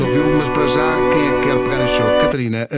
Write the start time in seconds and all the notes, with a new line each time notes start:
0.00 B2 D4 F#4 B4
1.76 B3 D5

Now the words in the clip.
ouvi-lo, mas para já, quem é que quer pegar neste jogo? Catarina,